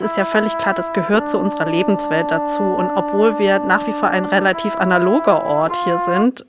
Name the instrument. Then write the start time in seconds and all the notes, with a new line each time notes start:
trombone
0.00 E4
1.15 D4
4.51 E4
5.69 F4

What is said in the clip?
ist ja völlig klar, das gehört zu unserer Lebenswelt dazu. Und obwohl wir nach wie vor ein relativ analoger Ort hier sind,